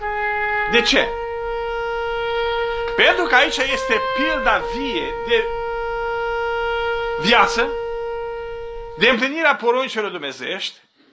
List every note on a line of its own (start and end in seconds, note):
0.00 0.91 G#4
0.96 3.68 A#4
3.68 4.59 C5
4.59 9.14 A#4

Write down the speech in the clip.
De ce? Pentru că aici este pilda vie de viață, de împlinirea poruncilor dumnezeiești,